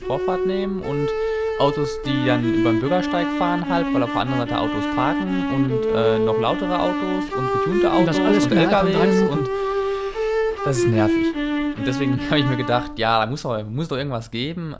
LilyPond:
\new Staff \with { instrumentName = "viola" } { \time 4/4 \tempo 4 = 148 fis'2 a'2~ | a'4 d'4 e'4 d'4~ | d'4 cis'4 d'8 cis'8 d'4~ | d'4 cis'4 a2 |
d'2 g'4 f'8 e'8 | d'4 e'8 g'8 a'4 g'4~ | g'4 a'4 g'8 f'8 e'4 | d'4 cis'4 d'2 | }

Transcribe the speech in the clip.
Vorfahrt nehmen und Autos, die dann über den Bürgersteig fahren halb, weil auf der anderen Seite Autos parken und äh, noch lautere Autos und getunte Autos und, und LKWs und das ist nervig. Und deswegen habe ich mir gedacht, ja, da muss doch, muss doch irgendwas geben.